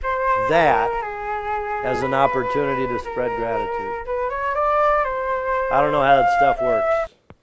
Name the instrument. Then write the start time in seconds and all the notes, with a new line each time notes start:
flute
0.03 C5
0.51 A#4
1.01 G#4
2.01 B4
3.04 A#4
4.05 B4
4.29 C#5
4.54 D5
5.04 C5
6.05 F5
6.56 E5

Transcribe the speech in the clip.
that as an opportunity to spread gratitude. I don't know how that stuff works